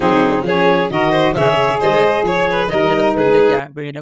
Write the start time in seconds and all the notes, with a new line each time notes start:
0.00 F#3 C4 D#4 G#4
0.42 F3 C#4 G#4 C#5
0.90 D#3 F#4 A#4 D#5
1.11 C5
1.34 C#3 G#4 C#5 E5
1.79 G#3 C5 D#5
2.22 F3 C#5
2.49 B4
2.68 G3 D#4 A#4 D#5
3.14 G#3 G#4 B4